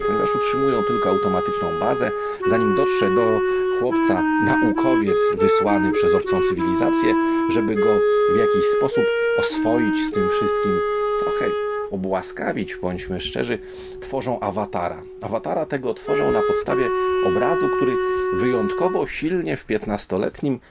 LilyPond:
\new Staff \with { instrumentName = "clarinet" } { \time 4/4 \tempo 4 = 101 gis'1 | fis'2~ fis'8 e'8 dis'4 | e'8 gis'8 a'8 dis'8 gis'8 fis'8 e'4~ | e'4 gis'2 ais'4 |
dis'4 gis'2. | fis'1~ | fis'2. gis'4 | fis'1 | }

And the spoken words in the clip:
ponieważ utrzymują tylko automatyczną bazę, zanim dotrze do chłopca naukowiec wysłany przez obcą cywilizację, żeby go w jakiś sposób oswoić z tym wszystkim, trochę obłaskawić, bądźmy szczerzy, tworzą awatara. Awatara tego tworzą na podstawie obrazu, który wyjątkowo silnie w piętnastoletnim